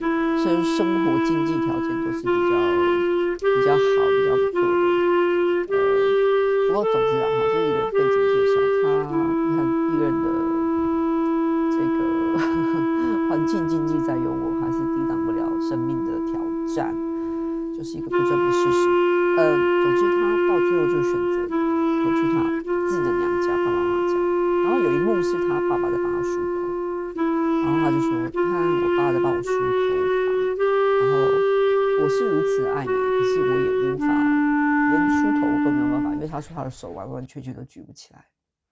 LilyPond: \new Staff \with { instrumentName = "clarinet" } { \time 4/4 \tempo 4 = 53 e'2 f'4 g'4 | f'4 g'4 a'4 g'4 | e'1~ | e'1 |
f'2. e'4 | f'1 | e'4 f'4 fis'4 g'4~ | g'4 fis'4 d'2 | }